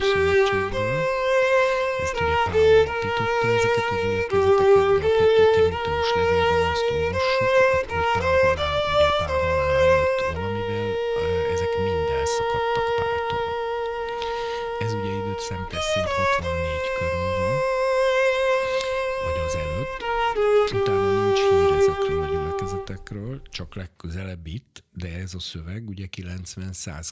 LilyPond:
\new Staff \with { instrumentName = "violin" } { \time 4/4 \tempo 4 = 84 g'4 c''2 ais'8 a'8 | ais'2 g'4 a'4 | ais'2 c''4 ais'8 c''8 | d''4 c''4. ais'4.~ |
ais'1~ | ais'2 dis''8 cis''8 c''4~ | c''1 | ais'8 gis'8 g'2. | }